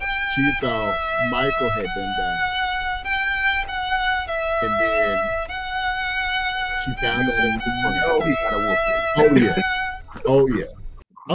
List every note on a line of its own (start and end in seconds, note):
0.00 0.61 G5
0.62 1.83 E5
1.84 3.04 F#5
3.04 3.64 G5
3.68 4.27 F#5
4.27 5.48 E5
5.48 6.96 F#5
6.96 7.56 G5
7.60 8.19 F#5
8.19 9.40 E5
9.40 10.00 F#5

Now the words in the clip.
she thought Michael had done died. And then she found out it was a prank. Oh, he got a whooping. Oh yeah, oh yeah. I